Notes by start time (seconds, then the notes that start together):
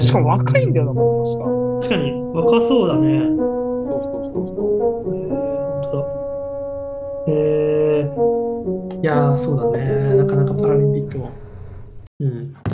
0.00 B2
0.95 A#3
1.43 B3
2.41 A#3
2.89 D#4
3.37 B3
3.85 C#4
4.34 F#3
4.56 G#3
4.79 A#3
5.04 F#3
5.29 C#4
8.16 A#3
8.64 F#3
9.12 B3
9.60 A#3
9.87 G#3
10.08 G3
10.56 G#3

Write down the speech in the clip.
しかも若いんだよな、まだ確か。確かに、若そうだね。そうそうそうそう。えー、本当だ。えー、いやー、そうだね。なかなかパラリンピックも、うん、い